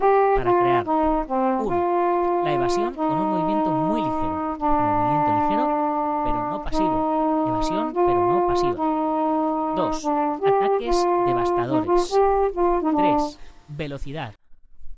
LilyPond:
\new Staff \with { instrumentName = "saxophone" } { \time 4/4 \tempo 4 = 144 g'4 f'4 dis'4 c'4 | f'2. dis'4~ | dis'2. d'4~ | d'1 |
dis'2. f'4~ | f'4 dis'2. | d'4 g'4 f'2 | dis'8 f'8 g'4 f'8. dis'16 d'4 | }